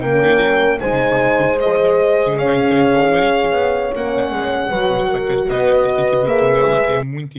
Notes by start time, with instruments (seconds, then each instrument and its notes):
0.00 double bass A#3, horn C#4 A#4, violin G5
0.79 double bass G#3, horn D#4 C5, violin G#5
1.60 horn G#4, violin D#5
2.36 double bass C#4, horn C#5, violin F5
3.51 double bass B3
3.94 double bass A#3, horn C#4, violin F#5
4.31 double bass G#3
4.69 double bass F#3, horn F#4 B4
5.08 horn A#4
5.48 double bass B3, horn B4, violin D#5
6.25 double bass A#3, horn G#4, violin E5
6.66 double bass G#3